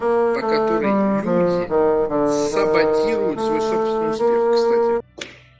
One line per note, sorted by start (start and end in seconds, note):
0.00 0.39 A#3
0.40 0.81 A3
0.81 1.23 G3
1.24 1.66 F3
1.69 2.08 D#3
2.08 2.50 D3
2.50 3.33 D#3
3.35 4.17 A3
4.17 5.00 A#3